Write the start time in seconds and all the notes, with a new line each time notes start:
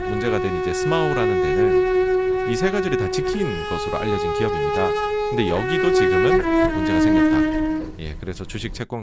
0.00 F#4
3.33 G#4
5.57 F#4
6.40 E4
6.69 D#4